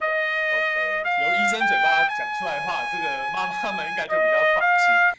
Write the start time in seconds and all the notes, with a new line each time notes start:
0.00 D#5
1.04 F5
1.59 G5
2.08 G#5
4.08 D#5
4.60 F5